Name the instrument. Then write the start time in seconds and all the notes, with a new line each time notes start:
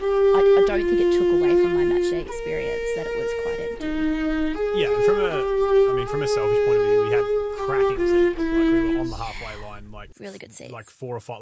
viola
0.00 G4
0.70 F4
2.28 A#4
3.79 D#4
4.54 G#4
5.31 G4
6.06 G#4
7.57 G4
7.96 F4
8.36 E4